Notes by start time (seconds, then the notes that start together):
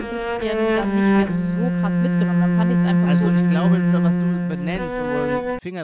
0.00 A#3
0.40 A3
0.83 G3
1.27 F3
4.77 B3